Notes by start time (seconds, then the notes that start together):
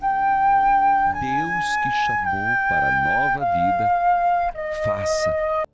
0.00 G5
1.12 G#5
2.24 G5
3.39 F5
4.53 D#5